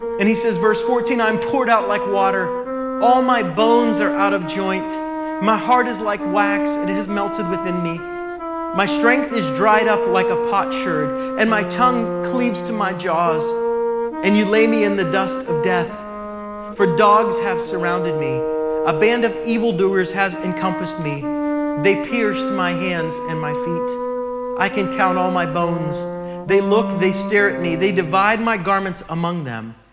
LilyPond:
\new Staff \with { instrumentName = "bassoon" } { \time 4/4 \tempo 4 = 68 ais2 b4 c'4 | d'4 dis'2 d'4 | e'4 f'8 e'8 d'8 c'8 ais4 | c'4 f2 ais4 |
dis'8 d'8 c'8 ais8 gis4 ais4 | dis2. dis'4 | d'4 c'4 b2 | c'4 f4 g4 c4 | }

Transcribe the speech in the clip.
And he says, verse 14, I'm poured out like water. All my bones are out of joint. My heart is like wax, and it has melted within me. My strength is dried up like a potsherd, and my tongue cleaves to my jaws. And you lay me in the dust of death. For dogs have surrounded me, a band of evildoers has encompassed me. They pierced my hands and my feet. I can count all my bones. They look, they stare at me, they divide my garments among them,